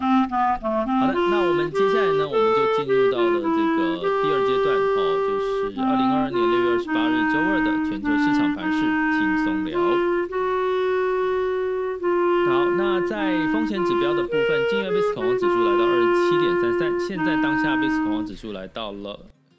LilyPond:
\new Staff \with { instrumentName = "clarinet" } { \time 4/4 \tempo 4 = 105 c'8 b8 a8 c'8 f'4 g'4 | a'4 g'8 f'8 e'4 g'4~ | g'2 c'4 f'4 | dis'2 d'4 dis'4~ |
dis'4 f'4 fis'2~ | fis'4 f'2 dis'4 | f'4 ais'4 gis'8 fis'8 f'4~ | f'2 dis'2 | }